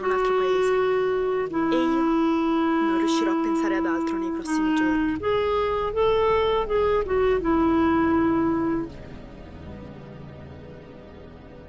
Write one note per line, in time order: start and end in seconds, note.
0.00 1.48 F#4
1.50 4.43 E4
4.43 5.17 D#4
5.20 5.93 G#4
5.93 6.66 A4
6.66 7.03 G#4
7.05 7.40 F#4
7.40 8.88 E4